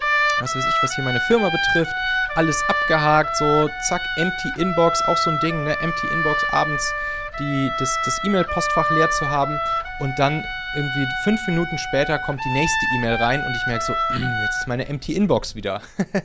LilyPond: \new Staff \with { instrumentName = "oboe" } { \time 4/4 \tempo 4 = 131 d''4 e''4 fis''4 g''4 | fis''4 d''2 e''4 | fis''2 e''2 | d''1 |
e''2~ e''8 d''4.~ | d''8 e''4 fis''2~ fis''8~ | fis''2. a''4~ | a''8 g''8 fis''4 e''4 fis''4 | }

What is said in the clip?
was weiß ich, was hier meine Firma betrifft, alles abgehakt, so zack, empty Inbox, auch so ein Ding, ne, empty Inbox abends die, das, das E-Mail-Postfach leer zu haben und dann irgendwie fünf Minuten später kommt die nächste E-Mail rein und ich merke so, jetzt ist meine empty Inbox wieder,